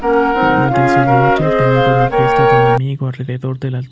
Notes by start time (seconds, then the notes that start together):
0.00 A#3 C#4 A#4 F#5
0.34 C4 D#4
0.68 C#4 F4 G#4 F5
1.06 F#4 A#4
1.35 C4 G#4 C5 D#5
1.74 F5
2.09 A#3 A#4 C#5 G5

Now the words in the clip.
Y una de esas noches venía de una fiesta de un amigo alrededor de las